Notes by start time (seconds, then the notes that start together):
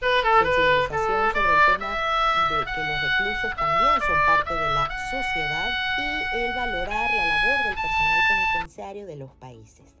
0.02 B4
0.23 A4
0.43 B4
0.92 A4
1.34 D5
1.80 E5
2.65 F#5
3.57 E5
4.00 D5
4.45 E5
4.89 F#5
6.90 G#5
7.76 A5